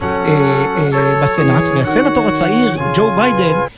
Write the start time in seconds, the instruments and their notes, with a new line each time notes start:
0.00 tuba F#3, trombone C#4, horn A4, trumpet F#5
0.91 trombone A4, trumpet C#5, horn C#5
1.37 tuba E3, trombone G#4
1.83 tuba D#3, trombone F#4, trumpet F#5
2.76 tuba C#3, trombone F4, trumpet G#5
3.24 horn B4